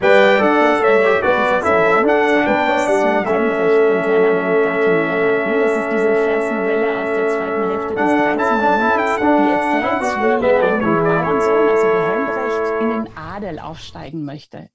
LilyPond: <<
  \new Staff \with { instrumentName = "trumpet" } { \time 4/4 \tempo 4 = 147 g''4 fis''4 e''4 d''4 | e''4 fis''4 g''4 fis''4 | e''1~ | e''1~ |
e''2.~ e''8 fis''8~ | fis''8 a''4. g''8 fis''4.~ | fis''4. e''8 d''8 cis''8 d''8 cis''8~ | cis''1 | }
  \new Staff \with { instrumentName = "horn" } { \time 4/4 d''2 cis''4 b'4 | a'2 b'8 cis''8 d''4 | a'1~ | a'1~ |
a'1~ | a'1~ | a'8 d''8 cis''8 b'8 a'8 gis'4 a'8~ | a'1 | }
  \new Staff \with { instrumentName = "trombone" } { \time 4/4 b'4 a'4. g'8 fis'4 | e'4 d'2. | cis'1~ | cis'1~ |
cis'2.~ cis'8 d'8~ | d'8 e'8 d'8 e'4 d'4. | e'8 fis'4 b4 e'4.~ | e'1 | }
  \new Staff \with { instrumentName = "tuba" } { \time 4/4 g4 d'4 a4 b4 | cis'4 d'4 b4 g4 | a1~ | a1~ |
a2.~ a8 d'8~ | d'8 cis'2 d'4. | cis'8 b8 a8 gis8 fis8 e4 a8~ | a1 | }
>>